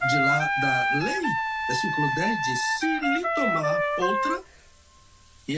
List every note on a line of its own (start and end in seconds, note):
0.00 0.40 F5
0.40 1.00 G5
1.00 1.20 G#5
1.22 2.80 A5
2.80 3.00 G5
3.01 3.21 F5
3.23 3.62 E5
3.62 4.01 D5
4.01 4.41 C5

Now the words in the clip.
de lá da lei versículo 10 diz: Se lhe tomar outra, e